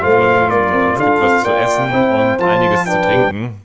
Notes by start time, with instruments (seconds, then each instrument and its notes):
0.00 tuba A3, trombone F4, horn C5, trumpet F5
0.49 tuba A#3, horn A#4, trumpet D5
0.72 tuba C4
0.96 tuba D4, horn A4, trumpet F5
1.19 tuba C4
1.43 tuba A#3, horn D5, trumpet G5
1.91 tuba C4, trombone E4, horn C5
2.38 tuba F3, trombone F4, trumpet A5
2.85 trombone D4, horn B4, trumpet G5
3.11 tuba G3